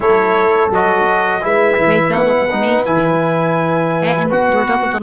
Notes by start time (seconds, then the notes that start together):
0.00 A3 E4 A4 C#5
0.70 F#3 F#4 D#5
1.41 G#3 E4 B4 E5
1.77 E3
2.12 B3 F#5
2.51 D#4
2.85 E3 E4 G#5
4.30 B3 F#4 F#5